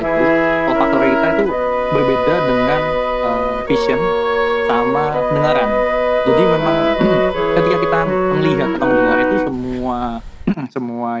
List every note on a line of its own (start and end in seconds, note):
0.00 0.71 E3
0.00 1.47 E4
0.00 0.73 G#4
0.00 1.46 E5
0.71 1.45 C#4
0.71 1.44 A#4
1.44 3.66 B3
1.44 6.59 F#4
1.44 3.64 B4
1.44 3.69 D#5
3.66 5.11 A#3
3.66 5.12 C#5
5.11 6.20 B3
5.11 8.42 B4
5.11 6.58 D#5
6.25 6.59 A#3
6.59 6.95 G#3
6.59 6.95 E4
6.59 6.94 E5
6.94 7.34 F#3
6.94 7.32 F#4
6.94 7.31 D#5
7.33 8.04 E3
7.33 8.06 G#4
7.33 8.78 C#5
8.04 8.77 F#3
8.04 8.61 F#4
8.42 8.79 A#4
8.61 8.77 E4
8.77 9.50 B2
8.77 9.50 D#4
8.77 9.54 F#4
8.77 9.51 B4